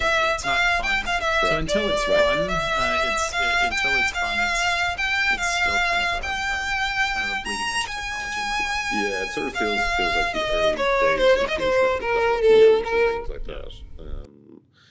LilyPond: \new Staff \with { instrumentName = "violin" } { \time 4/4 \tempo 4 = 145 e''4 f''4 g''8 f''8 e''4 | d''2 e''2 | f''4 g''4 f''2 | g''4 f''2 g''4~ |
g''2 ais''4 gis''4~ | gis''2. f''4~ | f''4 dis''4 cis''4 c''8 cis''16 dis''16 | c''4 ais'4 a'4 ais'4 | }